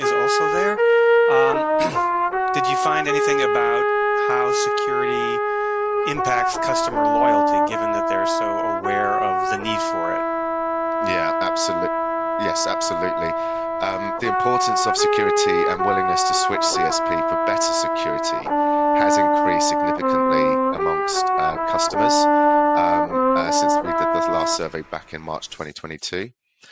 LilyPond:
\new Staff \with { instrumentName = "trombone" } { \time 4/4 \tempo 4 = 78 gis'4 ais'4 dis'8 f'8 fis'4 | gis'1 | fis'8 e'8 d'4 e'4. fis'8~ | fis'8 e'2.~ e'8~ |
e'2~ e'8 fis'4 gis'8~ | gis'8 fis'4 e'16 fis'16 e'2 | d'2 c'4 g'8 fis'8 | e'8 d'4. c'8 d'8 e'4 | }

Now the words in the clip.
is also there. Um, did you find anything about how security impacts customer loyalty given that they're so aware of the need for it. Yeah, absolutely. Yes, absolutely. Um, the importance of security and willingness to switch CSP for better security has increased significantly amongst uh, customers um, uh, since we did the last survey back in March 2022.